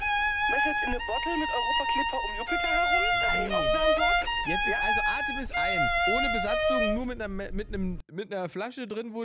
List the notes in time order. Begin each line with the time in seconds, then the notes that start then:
0.00 G#5
0.98 A#5
2.46 F5
3.50 D#5
3.98 F5
4.25 A#5
4.45 G#5
5.53 F5
6.47 D#5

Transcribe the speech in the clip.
Message in a Bottle mit Europa Clipper um Jupiter herum. Da bin ich auch Nein. wieder an Bord. Jetzt ist Ja. also Artemis 1 ohne Besatzung, nur mit einer, mit einem, mit einer Flasche drin, wo